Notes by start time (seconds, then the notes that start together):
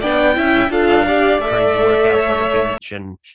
0.00 B3 D4 D5 G5
0.34 C#4 E4 E5
0.69 D4 F4 A4 F5
1.06 G4 D5
1.39 A3 A4 E5
2.10 C#5